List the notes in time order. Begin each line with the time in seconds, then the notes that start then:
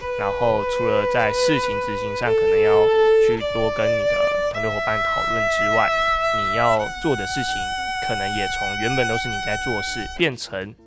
0.00 B4
2.24 A4
3.40 D5
4.53 E5
6.79 F#5